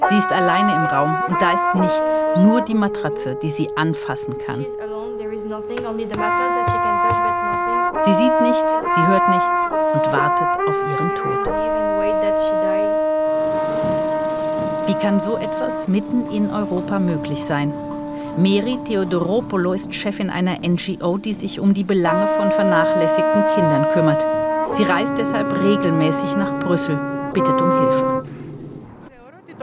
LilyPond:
\new Staff \with { instrumentName = "trombone" } { \time 4/4 \tempo 4 = 68 fis'4. f'8 dis'4 gis'4~ | gis'2. f'4~ | f'4 dis'4 f'4 dis'8 f'8 | g'4 dis'2.~ |
dis'2 d'2~ | d'1~ | d'4 dis'2. | cis'2. c'4 | }